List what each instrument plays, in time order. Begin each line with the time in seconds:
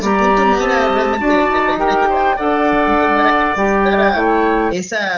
0.00 bassoon G3, clarinet G4, oboe D5, flute A#5
0.58 bassoon C4, oboe D#5, flute A5
1.19 bassoon D4, clarinet F#4, oboe D5
1.49 bassoon D#4
1.77 clarinet G4, oboe A#4, flute G5
2.09 oboe C5
2.36 bassoon D4, clarinet A4, oboe D5, flute F#5
3.56 bassoon G3, clarinet G4, flute G5
4.12 bassoon A3, clarinet E4, oboe C#5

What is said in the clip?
su punto no era realmente el de pedir ayuda, su punto no era que necesitara esa